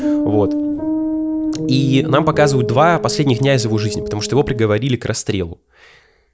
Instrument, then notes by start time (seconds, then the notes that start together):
tuba
0.00 D4
0.78 D#4
1.55 D#3
2.32 G#3